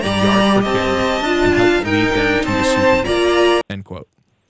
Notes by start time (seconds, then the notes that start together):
0.00 G3 G4 D5 A#5
0.60 C4 D#5 A5
1.20 D4 F4
1.56 F5
1.82 D#4 A#4 G5
2.15 D4
2.44 C4 C5 A5
3.04 A#3 F4 D5 A#5